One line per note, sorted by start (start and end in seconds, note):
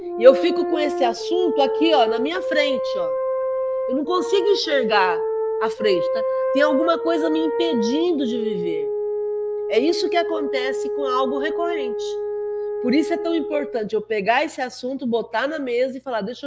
0.00 1.15 F4
1.16 2.32 A4
2.33 4.04 C5
4.04 4.62 A#4
4.63 5.77 A4
5.77 6.91 C5
6.91 8.07 A#4
8.07 13.84 G#4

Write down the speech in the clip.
e eu fico com esse assunto aqui, ó, na minha frente, ó. Eu não consigo enxergar a frente, tá? Tem alguma coisa me impedindo de viver. É isso que acontece com algo recorrente. Por isso é tão importante eu pegar esse assunto, botar na mesa e falar: deixa